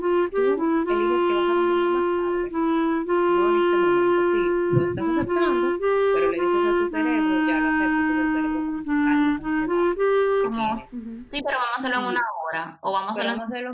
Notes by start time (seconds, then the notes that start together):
0.00 F4
0.32 G4
0.57 E4
0.84 F4
2.50 E4
3.05 F4
4.96 E4
5.25 F4
5.79 G4
6.35 F4
6.90 D#4
8.83 D4
9.40 D#4
9.66 F4
9.96 G4